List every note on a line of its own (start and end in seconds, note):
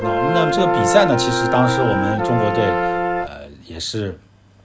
0.00 0.52 A3
0.00 1.61 F4
0.00 0.55 C5
0.00 1.10 F5
0.52 1.07 F3
0.52 1.10 A4
1.10 2.16 C4
1.10 2.17 A#4
1.10 2.18 G5
1.61 2.16 E4
2.16 3.25 F3
2.16 3.26 F4
2.16 3.26 A4
2.16 3.27 F5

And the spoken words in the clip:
那那这个比赛呢，其实当时我们中国队，呃，也是